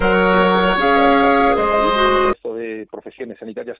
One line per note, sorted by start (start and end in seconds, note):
0.00 0.76 F#3
0.00 0.77 A#4
0.00 1.56 C#5
0.00 0.79 F#5
0.76 1.54 C#4
0.76 1.94 G#4
0.76 1.56 F5
1.56 2.33 G#3
1.56 2.33 C5
1.56 2.33 D#5
1.94 2.33 F#4